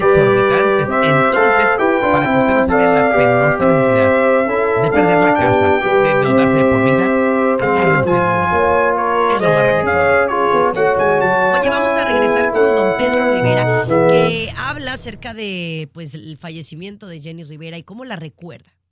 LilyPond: <<
  \new Staff \with { instrumentName = "trumpet" } { \time 4/4 \tempo 4 = 134 d''2 e''4 f''4 | g''2 f''2 | e''2. f''4 | g''2 e''2~ |
e''4 f''4 gis''2 | cis''4 dis''4 f''4 cis''4 | fis''8 gis''8 a''4 gis''2 | fis''2. e''4 | }
  \new Staff \with { instrumentName = "horn" } { \time 4/4 b'2 c''2 | b'4 c''4 d''2 | c''2 a'2 | g'4 b'4 c''2~ |
c''2. cis''4 | ais'4 c''4 cis''4 gis'4 | cis''2. gis'4 | cis''4 b'4. a'8 gis'4 | }
  \new Staff \with { instrumentName = "trombone" } { \time 4/4 g'2. a'4 | g'8 f'8 e'4 a'4 g'4~ | g'2 e'4 d'4~ | d'4 g'2.~ |
g'4 c'4 f'2~ | f'4 gis'2 f'4 | fis'2 e'2~ | e'2 dis'4 b4 | }
  \new Staff \with { instrumentName = "tuba" } { \time 4/4 g2 c'4 a4 | e'8 d'8 c'2 b4 | c'2 cis'4 d'4 | b4 g4 c'2~ |
c'4 gis8 g8 f4 ais4~ | ais4 gis4 cis'4. b8 | a8 gis8 fis4 cis'4 b4 | a4 b4 b,4 e4 | }
>>